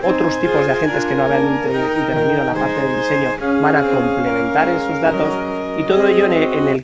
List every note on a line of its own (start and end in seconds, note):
0.00 0.42 C4
0.00 0.43 D#4
0.00 0.86 C5
0.00 1.70 G#5
0.43 0.85 F4
0.43 0.85 G#4
0.85 1.26 D4
0.85 1.28 F4
0.85 2.54 A#4
1.26 1.68 A#3
1.26 1.70 D4
1.71 2.12 D#4
1.71 3.38 D#4
1.71 2.54 G5
2.12 2.54 D#3
2.54 3.39 G#3
2.54 3.38 C5
2.54 3.39 G#5
3.38 5.91 C#4
3.38 3.80 C#4
3.38 4.23 G#4
3.38 5.08 F5
3.80 4.22 C4
4.24 4.62 A#3
4.24 5.89 A#4
4.62 5.04 G#3
5.09 5.91 F#3
5.09 6.76 D#5
5.89 6.75 G#3
5.89 6.76 C4
5.89 6.31 G#4
6.34 6.76 F#4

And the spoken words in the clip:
otros tipos de agentes que no habían intervenido en la parte del diseño van a complementar esos datos y todo ello en el,